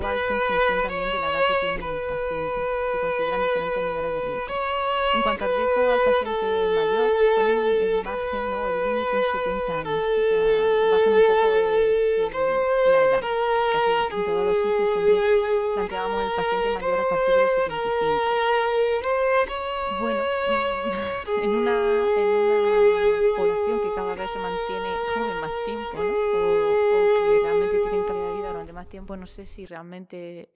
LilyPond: \new Staff \with { instrumentName = "violin" } { \time 4/4 \tempo 4 = 67 b'4 cis''4 b'2~ | b'4 cis''4 b'4 a'4~ | a'4 b'2 a'4~ | a'4.~ a'16 c''4 ais'4 gis'16~ |
gis'4.~ gis'16 ais'4 c''4 ais'16~ | ais'4~ ais'16 c''8 cis''2 gis'16~ | gis'2. ais'4~ | ais'4 gis'2. | }